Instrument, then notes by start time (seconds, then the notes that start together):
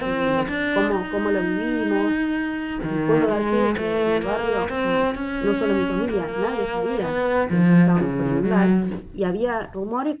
cello
0.00 C4
0.48 D4
0.91 D#4
2.83 D#3
3.28 G#3
3.77 A3
4.21 A#3
4.69 C4
5.14 C#4
6.09 A#3
7.01 B3
7.49 F3
8.00 C#3
8.43 F#3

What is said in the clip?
eh, lo, cómo, cómo lo vivimos, y puedo dar fe de que en el barrio, o sea, no solo mi familia, nadie sabía que nos estábamos por inundar, y había rumores,